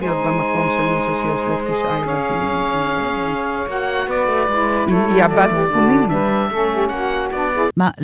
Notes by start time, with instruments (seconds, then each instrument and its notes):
0.00 cello G#3, saxophone D#4 C5, oboe G#5
1.65 saxophone G#4, oboe D#5
2.04 cello C#4, saxophone C#5, oboe F5
3.66 cello A#3, saxophone F#4, oboe F#5
4.07 cello B3, saxophone B4, oboe D5
4.27 cello A3
4.47 cello G#3, saxophone E4
4.88 cello A3, saxophone A4, oboe C#5
5.09 cello G3
5.28 cello F#3, saxophone A3, oboe D5
5.50 cello E3, saxophone G4
5.69 cello D3, saxophone D4 F#4
6.08 cello G3, saxophone B4, oboe E5
6.50 cello A3, saxophone C#4 A4
6.72 saxophone G4
6.88 cello A#3, saxophone F#4, oboe F#5
7.32 cello B3, saxophone D4, oboe D5
7.53 saxophone E4 G#4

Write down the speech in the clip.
להיות במקום של מישהו שיש לו תשעה ילדים, אני לא יודעת. אם היא הבת זקונים. מה,